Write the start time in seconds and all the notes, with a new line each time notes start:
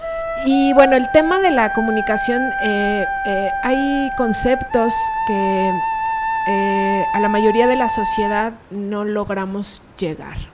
0.00 E5
0.49 F#5
0.96 G5
4.69 A5